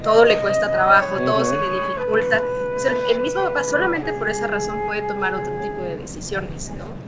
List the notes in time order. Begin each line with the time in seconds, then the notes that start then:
0.00 D#5
1.00 C#5
1.97 B4
4.01 G#4